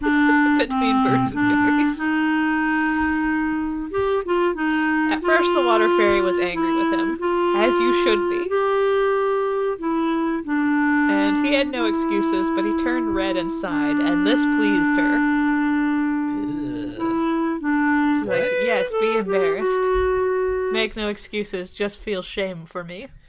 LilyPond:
\new Staff \with { instrumentName = "clarinet" } { \time 4/4 \tempo 4 = 92 d'4 c'4 d'4 dis'4~ | dis'2 g'8 f'8 dis'4 | f'2 e'4 f'4~ | f'4 g'2 e'4 |
d'2 e'2~ | e'4 d'2.~ | d'2 e'4 d'4 | b'4 a'8 g'8 fis'2 | }